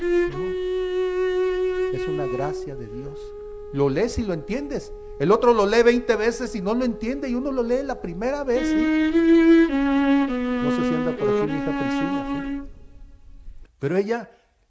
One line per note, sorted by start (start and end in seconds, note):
0.00 0.29 F4
0.32 2.66 F#4
2.66 8.54 G#4
8.55 9.12 D#4
9.12 9.69 E4
9.69 10.28 C#4
10.28 11.16 B3
11.18 11.47 G#3
11.47 12.65 C#4